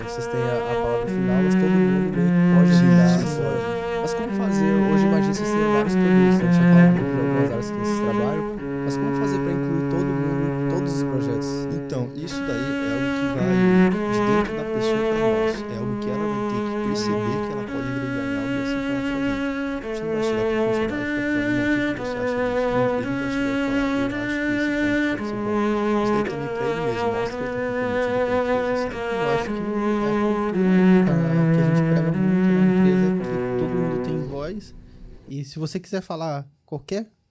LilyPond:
\new Staff \with { instrumentName = "cello" } { \time 4/4 \tempo 4 = 56 ais4 fis4 f4 ais4 | g4 gis8 fis8 f8 cis8 gis4 | cis2.~ cis8 cis'8~ | cis'8 fis8 gis8 a4 gis4.~ |
gis8 cis'2 a4 d'8~ | d'8 b4 cis'4 d'4 gis8~ | gis8 ais4 b4. ais8 gis8~ | gis8 fis8 e4 fis4 b,4 | }